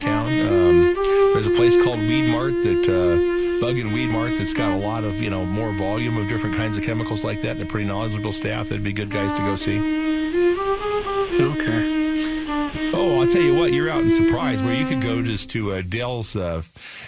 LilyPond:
\new Staff \with { instrumentName = "viola" } { \time 4/4 \tempo 4 = 125 d'8 dis'8 f'4 g'4 f'4 | dis'4 f'2. | dis'4. d'8 dis'2~ | dis'1~ |
dis'2. d'4 | dis'4. f'8 g'8 gis'8 g'8 f'8 | dis'2 d'8 dis'8 f'4~ | f'4 e'4 c'2 | }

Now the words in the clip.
town. Um, there's a place called Weed Mart that, uh, Bug and Weed Mart that's got a lot of, you know, more volume of different kinds of chemicals like that and a pretty knowledgeable staff. That'd be good guys to go see. Okay. Oh, I'll tell you what, you're out in Surprise where you could go just to uh, Dell's uh,